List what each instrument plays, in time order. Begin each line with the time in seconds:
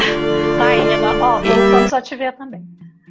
0.00 cello D3, viola A3, violin F4 D5
1.42 cello G3, violin G4 E5
1.48 viola A#3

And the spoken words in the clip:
Tá ainda. Ó, voltamos a te ver também.